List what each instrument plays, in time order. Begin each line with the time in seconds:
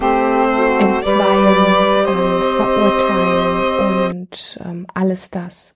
0.00 bassoon A3, clarinet C4, saxophone G4, violin C5
0.54 saxophone F#4
1.02 bassoon G3, clarinet G4, saxophone B4, violin D5
2.03 saxophone C5, violin D#5
2.10 bassoon C4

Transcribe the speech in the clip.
entzweien, ähm, verurteilen und ähm, alles das.